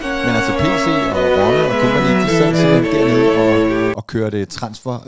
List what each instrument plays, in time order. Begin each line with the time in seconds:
0.00 cello A#3, viola C#4, violin C#5 F#5
0.57 violin E5
1.11 cello B3, viola F#4, violin B4 D#5
1.42 cello A3
1.69 cello G#3, viola B3, violin E5
1.98 cello F#3
2.25 cello E3, viola E4, violin A4
2.52 violin G#4 D5
2.82 cello A3, violin A4 C#5
3.42 cello A2
3.68 violin G4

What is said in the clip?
Men altså PC og Romme og kompagni, de sad simpelthen dernede og, og kørte transfer